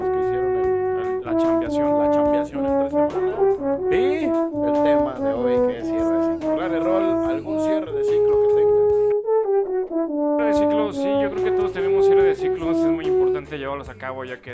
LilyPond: \new Staff \with { instrumentName = "horn" } { \time 4/4 \tempo 4 = 143 fis'2. e'4 | d'2 cis'4 d'8 fis'8 | g'8 cis'8 fis'4 e'8. d'4~ d'16~ | d'16 cis'8 b4 e'4. dis'8 e'16~ |
e'4.~ e'16 dis'4 gis'4~ gis'16~ | gis'2 a'8 g'8 fis'8 e'8 | d'2 cis'4 fis'4 | g'4. fis'8 e'4 fis'4 | }